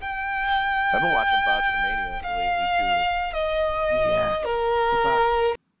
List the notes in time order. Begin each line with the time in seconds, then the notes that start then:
0.00 G5
2.23 F5
3.33 D#5
4.44 A#4